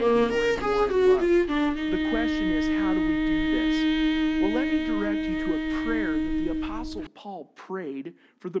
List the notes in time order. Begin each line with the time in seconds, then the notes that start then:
0.00 A#3
0.29 A#4
0.61 G#4
0.89 F#4
1.19 F4
1.48 D4
1.75 D#4